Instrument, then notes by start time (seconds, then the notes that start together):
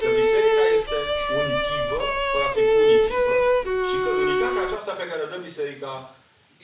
violin
0.00 A4
0.87 D5
1.99 C#5
2.55 A4
3.10 B4
3.64 F#4